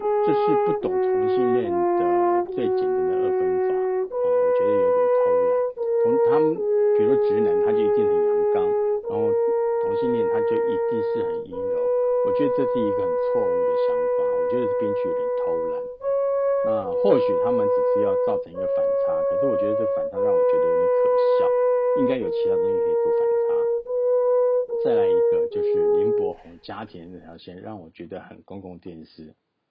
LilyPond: \new Staff \with { instrumentName = "horn" } { \time 4/4 \tempo 4 = 73 gis'4 fis'4 f'4 fis'4~ | fis'4 b'2 ais'4 | gis'2. ais'4~ | ais'2 b'2~ |
b'2.~ b'8 cis''8~ | cis''8 b'2 cis''4.~ | cis''8 b'2~ b'8 ais'4~ | ais'4 b'4 ais'4 gis'4 | }